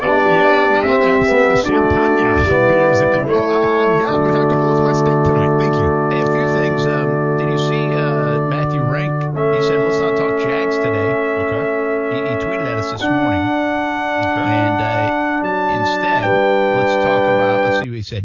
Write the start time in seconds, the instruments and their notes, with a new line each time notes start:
0.00 tuba B3, trombone D4, horn G4, trumpet D5
0.82 tuba C4, trombone C4, trumpet E5
1.26 trombone B3
1.63 trombone A3, tuba D4, horn F#4, trumpet D5
2.43 tuba G3, trombone B3, horn E4
3.26 tuba A3, trombone A3, trumpet C#5
4.06 tuba D3, horn F#4, trumpet D5
8.53 trombone F#4, horn A4
9.34 tuba A3, trombone C#4, trumpet E5
12.99 trombone D4, tuba D4, trumpet F#5
15.42 tuba F#3, trumpet A5
16.21 tuba G3, horn B4, trumpet G5